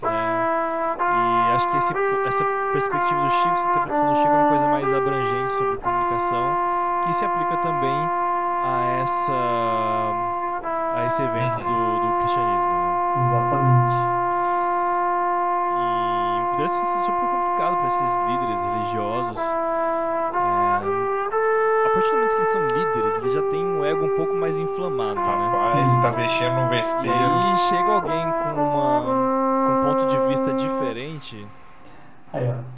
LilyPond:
\new Staff \with { instrumentName = "trombone" } { \time 4/4 \tempo 4 = 62 e'4 f'4 g'4 f'4 | d'4 g'4 f'2~ | f'2. e'4 | f'1~ |
f'1 | e'4 f'8 g'8 a'2 | g'2 f'4 e'4 | f'4 e'8 d'8 c'2 | }